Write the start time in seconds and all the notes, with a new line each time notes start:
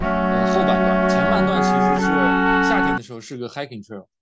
0.00 F#3 A3 C#4 F#4
1.52 B3 G#4
1.97 C#4 F#4 A4